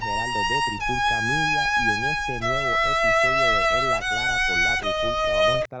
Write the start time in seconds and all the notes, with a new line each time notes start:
0.00 A#5
0.80 G#5
2.41 E5
4.00 F#5
4.82 D#5